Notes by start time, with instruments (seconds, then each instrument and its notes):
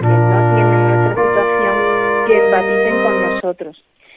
0.00 tuba A#2, trombone D4, horn F4, trumpet A#4
1.13 tuba A#3, trombone F4, horn A#4, trumpet D5
1.71 tuba G#3
2.28 tuba G3, trombone A#3, trumpet D#5
2.87 trombone C4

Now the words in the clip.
que no tienen nuestra situación que empaticen con nosotros.